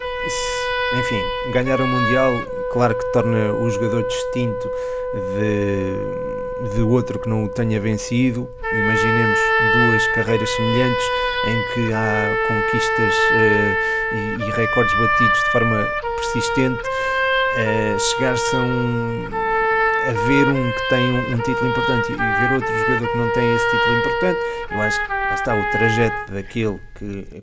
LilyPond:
\new Staff \with { instrumentName = "oboe" } { \time 4/4 \tempo 4 = 73 b'2 cis''4 b'4~ | b'1~ | b'2~ b'8 a'4.~ | a'8 b'2 a'4.~ |
a'4. d''2 ais'8~ | ais'8 c''4 ais'2 a'8~ | a'8 ais'8 c''4 ais'4 g'8 a'8 | ais'2 gis'8 g'8 gis'4 | }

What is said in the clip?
Se, enfim, ganhar o um Mundial, claro que torna o jogador distinto de, de outro que não o tenha vencido. Imaginemos duas carreiras semelhantes em que há conquistas uh, e, e recordes batidos de forma persistente. Uh, chegar-se a, um, a ver um que tem um, um título importante e ver outro jogador que não tem esse título importante, eu acho que lá está, o trajeto daquele que